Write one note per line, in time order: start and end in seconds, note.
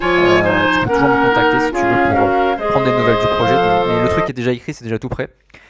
0.00 0.86 F3
0.00 0.42 F4
0.00 0.43 C#5
0.00 0.82 G#5
0.43 0.86 D#4
0.43 0.86 C5
0.84 1.71 A#3
0.84 1.31 C#4
0.84 1.73 A#4
0.84 1.69 F#5
1.31 1.70 D#4
1.70 2.57 C#4
1.70 2.11 F4
1.70 2.14 G#4
1.70 2.58 F5
2.11 2.54 F#4
2.11 2.56 A#4
2.56 3.43 G#3
2.56 3.44 G#4
2.56 4.28 C5
2.56 3.41 D#5
3.41 4.28 F3
3.41 4.28 A4
3.41 3.84 F5
3.86 4.28 D#5